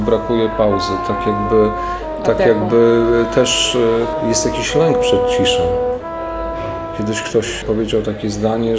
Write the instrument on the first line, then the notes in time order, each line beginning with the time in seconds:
trombone
0.00 E4
0.69 F4
2.01 D#4
2.67 E4
4.02 D#4
4.67 B3
6.00 E4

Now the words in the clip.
brakuje pauzy. Tak jakby, tak Oddechu. jakby też y, jest jakiś lęk przed ciszą. Kiedyś ktoś powiedział takie zdanie,